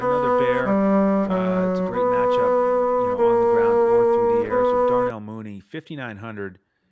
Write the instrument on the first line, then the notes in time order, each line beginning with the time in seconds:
bassoon
0.00 B3
0.64 G3
1.28 F#3
1.92 B3
3.16 A#3
4.49 B3